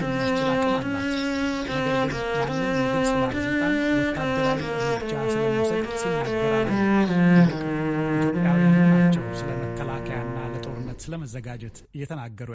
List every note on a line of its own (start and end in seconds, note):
0.00 0.81 C4
0.81 1.65 C#4
1.67 2.09 C4
2.11 2.47 A#3
2.47 3.30 C4
3.33 4.16 D4
4.17 4.58 C4
4.59 5.00 A#3
5.00 5.84 A3
5.84 6.25 A#3
6.25 6.67 A3
6.69 7.08 G3
7.08 7.49 F3
7.50 8.33 D#3
8.33 9.17 F3
9.18 10.84 A#2